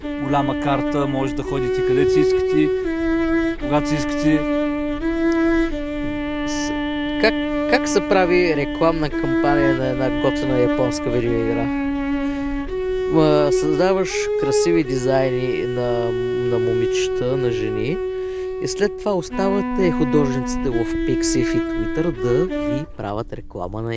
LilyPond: \new Staff \with { instrumentName = "viola" } { \time 4/4 \tempo 4 = 84 d'2 fis'2 | e'4 d'2 e'4 | d'1~ | d'8. e'4 d'2 cis'16~ |
cis'4.~ cis'16 fis'2 gis'16~ | gis'8. fis'2.~ fis'16~ | fis'2. b4~ | b4 e'2 fis'8 d'8 | }